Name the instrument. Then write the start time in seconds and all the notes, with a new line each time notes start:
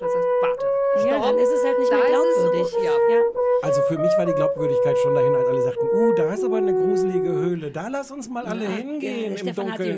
horn
0.00 B4
0.58 C#5
1.22 B4
2.72 A#4
3.35 B4
3.62 C#5
3.96 D#5
4.25 C#5
4.56 B4
5.76 A#4
6.33 F#4